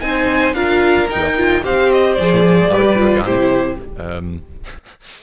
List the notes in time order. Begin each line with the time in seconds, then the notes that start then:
0.00 C4 D#4 C5 G#5
0.53 D4 F4 A#4 F5
1.09 D#4 G5
1.36 F4
1.62 C4 G4 C5 F5
1.92 D#5
2.14 F3 G#4 D5
2.68 G3 G4 B4
2.97 F4
3.24 C3 E4 G4 C5